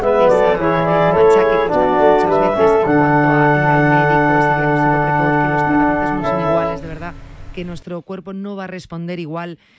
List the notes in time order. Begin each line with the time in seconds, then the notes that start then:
0.00 G#3 B3 B4 E5
0.28 F#3 A4 D5
0.58 E3 E4 G#4 C#5
0.85 D5
1.12 A3 A4 C#5
1.40 G#4
1.68 B3 D4 F#4 D5
1.98 A3
2.26 G3 B4 E5
2.53 A3 C#4 A4
2.85 D3 D4 F#5
5.66 D4
6.20 C#4 E4 E5